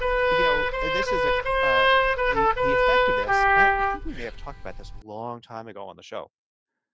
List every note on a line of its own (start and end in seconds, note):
0.00 0.72 B4
0.72 1.06 C5
1.06 1.42 B4
1.44 2.17 C5
2.17 2.34 B4
2.34 2.53 A4
2.56 3.27 B4
3.27 4.00 G4